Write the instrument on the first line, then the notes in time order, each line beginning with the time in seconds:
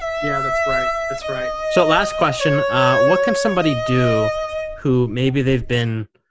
violin
0.00 E5
1.21 D#5
2.39 C#5
3.58 D#5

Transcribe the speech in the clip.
Yeah, that's right. That's right. So, last question: uh, What can somebody do who maybe they've been